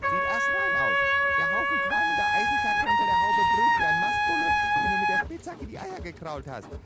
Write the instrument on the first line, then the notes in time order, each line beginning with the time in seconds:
trumpet
0.02 C#5
1.90 G#5
2.86 A#5
3.79 G#5